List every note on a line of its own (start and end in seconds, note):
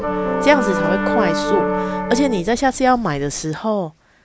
0.00 0.22 D3
0.00 0.48 F#3
0.00 2.44 D4
0.00 0.49 A4
0.22 0.47 C3
0.48 0.73 B2
0.48 1.46 G3
0.48 0.98 B4
0.73 0.97 G2
0.97 2.44 D3
0.97 2.45 A4
1.46 2.43 F#3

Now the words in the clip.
这样子才会快速。而且你在下次要买的时候，